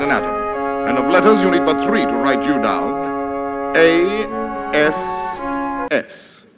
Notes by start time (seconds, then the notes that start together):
0.00 C4 G#4 D#5 G#5
0.52 C#4 C#5 F5
4.27 A3 C#4 F#5
4.54 G#3
4.82 F#3 F#4 A5
5.34 C#4 F4 G#5
5.77 B4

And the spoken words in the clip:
an atom. And of letters, you need but three to write you down A S S.